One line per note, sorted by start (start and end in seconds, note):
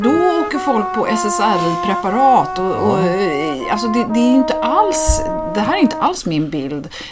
0.01 0.52 G#4
0.53 1.04 F#4
1.04 2.05 F4
2.05 3.57 F#4
3.58 4.08 F4
4.08 6.08 D#4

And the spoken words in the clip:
då åker folk på SSRI-preparat. Och, ja. och, eh, alltså det, det, är inte alls, det här är inte alls min bild.